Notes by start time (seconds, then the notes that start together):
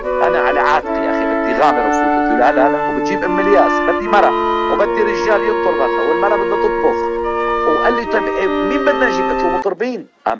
0.00 B3 F#4 B4 D5
0.82 C#4 E4 A4 E5
1.62 D4 F#5
2.40 D3 A5
3.22 D4 F4 D5
4.02 A3 D#5 B5
4.79 A#3 C#5 A#5
7.23 D5
8.02 D#4 G4 D#5
8.45 D4
8.84 C4 A5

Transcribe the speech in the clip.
أنا على عاتقي أخي بدي غامر وفوت. قلت له لا لا لا وبتجيب أم الياس بدي مرة. وبدي رجال ينطر برا والمرة بدها تطبخ. وقال لي طيب إيه مين بدنا نجيب؟ قلت له مطربين.